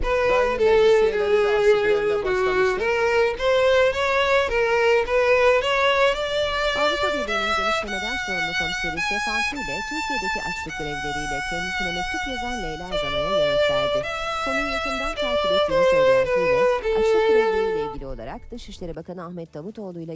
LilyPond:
\new Staff \with { instrumentName = "violin" } { \time 4/4 \tempo 4 = 107 b'4 a'4 gis'2 | fis'4 ais'4 c''4 cis''4 | ais'4 b'4 cis''4 d''4~ | d''4 e''4 fis''2 |
gis''4 a''2 fis''4~ | fis''2. d''4~ | d''4 e''2 d''4 | c''4 b'4 a'2 | }